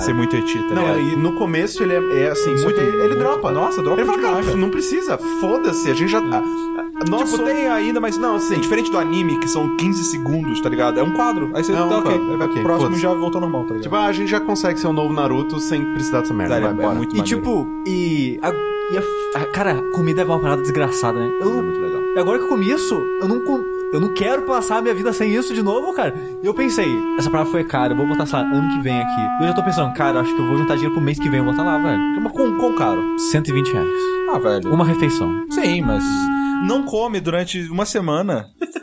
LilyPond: \new Staff \with { instrumentName = "clarinet" } { \time 4/4 \tempo 4 = 52 e'4. fis'8 gis'4 fis'4~ | fis'8 e'4. dis'4 e'4~ | e'4 dis'4 e'2 | dis'1 |
gis'4 fis'2.~ | fis'2. e'4 | d'8 cis'8 b4 e'4 d'4 | e'4 fis'4 e'8. d'16 cis'4 | }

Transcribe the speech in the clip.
ser muito eti, tá não, ligado? e no começo ele é, é assim, Muito- ele muito- dropa. Nossa, dropa Ele fala, demais, cara, não precisa, foda-se, a gente já... a- a- nós tipo, somos- tem ainda, mas Não, sim. é diferente do anime, que são 15 segundos, tá ligado? É um quadro. Aí você É um tá ok. quadro, próximo e foda-se. Voltou ao normal, tá ligado? Tipo, ah, a gente já consegue ser um novo Naruto sem precisar dessa merda. Vai, é, bora. muito E maneiro. tipo, e. A, e a, a- cara, comida é uma parada desgraçada, né? Eu, É muito legal. E agora que eu comi isso, eu não, com- eu não quero passar a minha vida sem isso de novo, cara. E eu pensei, essa parada foi cara, eu vou voltar, sei lá, ano que vem aqui. E eu já tô pensando, cara, acho que eu vou juntar dinheiro pro mês que vem, eu vou voltar lá, velho. Mas com, com caro. 120 reais. Ah, velho. Uma refeição. Sim, mas não come durante uma semana.